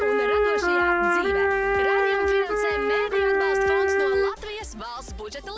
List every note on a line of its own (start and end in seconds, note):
0.00 0.62 G#4
0.62 1.23 F4
1.23 2.47 G4
2.49 3.10 G#4
3.11 4.35 G4